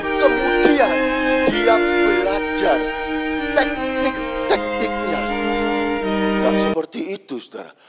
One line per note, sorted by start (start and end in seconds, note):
0.00 0.38 D#4
0.00 0.39 G4
0.00 0.76 A#4
0.00 0.76 G5
0.40 0.75 D4
0.40 0.78 F4
0.75 1.50 C4
0.75 1.51 D#4
0.75 1.50 C5
0.75 1.51 G#5
1.50 2.25 D4
1.50 2.26 F4
1.50 3.75 A#4
1.50 2.25 F5
2.25 5.26 D#4
2.25 3.38 D#4
2.25 4.50 G5
3.38 3.75 D4
3.75 4.13 C4
3.75 5.29 C5
4.17 4.53 A#3
4.53 6.01 G#3
4.53 6.03 F5
5.28 6.00 D4
5.28 6.74 A#4
6.00 6.74 G3
6.00 6.74 D#4
6.00 6.74 D#5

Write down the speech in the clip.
Kemudian dia belajar teknik-tekniknya, saudara. Enggak seperti itu, saudara.